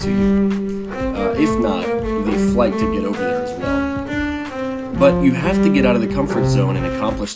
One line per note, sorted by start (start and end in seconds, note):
0.00 0.91 G3
0.94 1.14 C4
1.14 1.36 A#3
1.36 1.80 A3
1.80 2.03 A#3
2.04 2.26 A3
2.30 2.71 G3
2.71 3.14 A3
3.14 3.59 B3
3.61 4.06 C#4
4.07 4.49 D4
4.49 4.95 C4
4.96 5.41 F3
5.42 6.32 G3
6.33 6.78 C3
6.78 7.21 C4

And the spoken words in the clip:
to you. Uh, if not, the flight to get over there as well. But you have to get out of the comfort zone and accomplish